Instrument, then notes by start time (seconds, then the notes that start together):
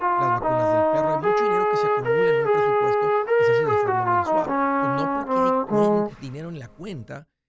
trombone
0.00 F4
0.43 D#4
1.22 G#4
2.05 A#4
2.45 G#4
3.26 A#4
3.66 G#4
3.86 F#4
4.06 F4
4.26 D#4
4.47 C#4
5.26 C4
5.70 G#3